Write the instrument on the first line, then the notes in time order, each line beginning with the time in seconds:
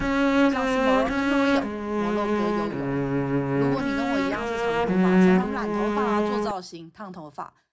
cello
0.00 C#4
0.52 C4
1.08 C#4
1.62 G#3
2.72 C#3
3.78 C#4
4.35 A#3
4.87 F#3
5.41 G#3